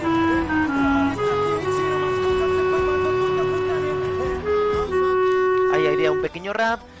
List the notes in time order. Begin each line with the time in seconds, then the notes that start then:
0.00 E4
0.45 D#4
0.67 C#4
1.14 G#4
1.61 F#4
4.41 G#4
4.88 F#4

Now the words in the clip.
e ti vorrei amare ma sbaglio sempre e mi vengono i Ahí había un pequeño rap,